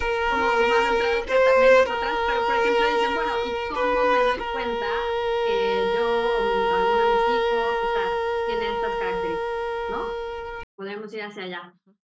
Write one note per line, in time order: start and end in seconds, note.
0.00 1.23 A#4
1.28 1.85 C5
1.85 3.72 A#4
3.75 4.37 B4
4.38 10.63 A#4